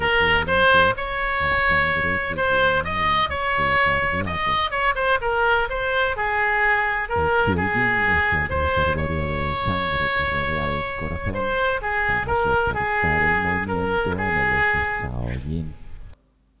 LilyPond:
\new Staff \with { instrumentName = "oboe" } { \time 4/4 \tempo 4 = 127 ais'4 c''4 cis''2~ | cis''4 c''4 dis''4 cis''4~ | cis''4 dis''4 cis''8 c''8 ais'4 | c''4 gis'2 ais'4 |
gis'2 c''4 cis''4~ | cis''1 | c''4 gis'4 ais'4 gis'4~ | gis'4 ais'4 gis'2 | }